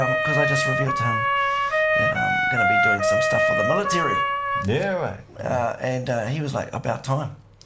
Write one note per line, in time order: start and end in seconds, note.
0.00 0.85 D#5
0.86 1.70 C#5
1.70 2.13 D#5
2.15 2.56 F#5
2.56 2.98 F5
2.99 3.83 D#5
3.83 4.68 C#5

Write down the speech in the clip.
because I just revealed to him that I'm going to be doing some stuff for the military, Yeah, right. uh, and uh, he was like, "About time."